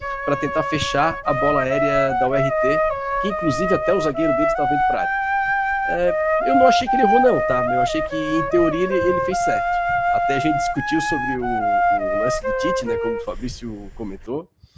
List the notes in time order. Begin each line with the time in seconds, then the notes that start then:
0.01 C#5
1.24 D#5
1.68 E5
2.08 F#5
2.30 E5
2.49 D#5
2.90 C#5
3.29 D#5
4.14 E5
4.54 F#5
4.96 G5
6.03 D#5
6.40 F5
6.86 G5
7.25 D#5
7.67 F5
7.87 D#5
8.09 C#5
8.50 D#5
8.71 C#5
8.89 C5
9.30 F5
10.74 G#5
11.41 F#5
11.60 F5
11.98 D#5
12.42 C5
12.85 A#4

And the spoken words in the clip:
Para tentar fechar a bola aérea da URT, que inclusive até o zagueiro dele estava indo para a área. É, eu não achei que ele errou, não, tá? Eu achei que, em teoria, ele, ele fez certo. Até a gente discutiu sobre o, o lance do Tite, né? Como o Fabrício comentou.